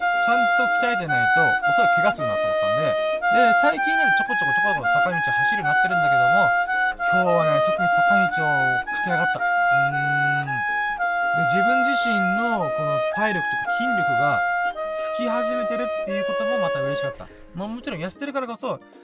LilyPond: \new Staff \with { instrumentName = "clarinet" } { \time 4/4 \tempo 4 = 112 f''2 fis''4 f''4 | dis''2 f''4 g''4 | gis''4 f''8 gis''4 fis''8 f''4~ | f''8 fis''8 f''8 dis''4 f''4 fis''8~ |
fis''8 gis''8 fis''8 f''4 fis''4 gis''8~ | gis''8 f''2. dis''8~ | dis''8 gis''4 f''2 dis''8~ | dis''2 cis''2 | }